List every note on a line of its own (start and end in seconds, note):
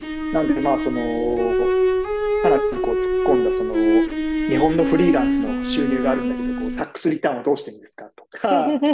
0.02 1.36 D#4
1.36 2.04 F#4
2.04 2.72 G#4
2.73 3.73 F#4
3.73 4.07 E4
4.10 4.78 D#4
4.78 5.46 C#4
5.46 6.82 B3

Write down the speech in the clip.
なのでまあその、かなりこう突っ込んだその日本のフリーランスの収入があるんだけど、こう、タックスリターンをどうしてるんですかとか、